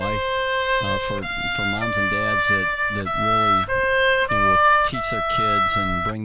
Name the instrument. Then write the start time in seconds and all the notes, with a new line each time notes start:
oboe
0.00 C5
1.22 F5
1.80 D5
3.05 E5
3.68 C5
4.28 D5
4.93 E5